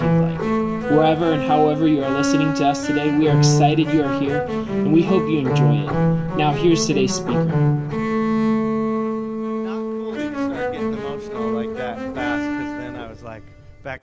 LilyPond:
\new Staff \with { instrumentName = "double bass" } { \time 4/4 \tempo 4 = 148 e4 a4 b4 c'4~ | c'4 cis'2 d'4 | d4. d'8 cis'8 b8 a8 g8~ | g8 a4 d4 e4 fis8 |
gis8 a8 g8 fis8 e8 d4 a8~ | a1~ | a4 d'8 cis'8 b8 a8 gis4 | a4 b8 c'8 d'2 | }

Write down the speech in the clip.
you'd like. Wherever and however you are listening to us today, we are excited you are here and we hope you enjoy it. Now, here's today's speaker. Not cool that you started getting emotional like that fast because then I was like back